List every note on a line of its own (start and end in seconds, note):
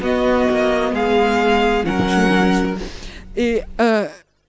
0.00 0.46 B3
0.00 1.83 B3
0.00 0.93 F#4
0.00 0.94 D#5
0.50 0.91 A#3
0.91 1.84 G#3
0.91 1.85 G#4
0.91 1.85 F5
1.83 2.80 F#3
1.83 2.76 C#4
1.83 2.79 A#4
1.83 2.77 F#5